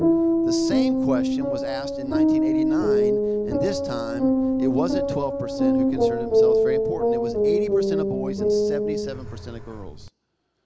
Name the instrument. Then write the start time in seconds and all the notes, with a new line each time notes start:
tuba
0.00 E4
0.70 C4
1.40 C#4
2.10 D#4
2.80 G#3
3.50 C#4
4.18 C4
4.89 C#4
5.58 C4
5.97 A#3
6.29 A3
6.99 A#3
7.33 G#3
7.68 G3
8.38 G#3